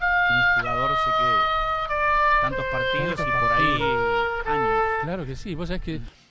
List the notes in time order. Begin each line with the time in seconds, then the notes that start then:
0.00 F5
0.63 D#5
1.89 D5
2.50 C5
3.17 D5
3.79 A#4
4.45 A4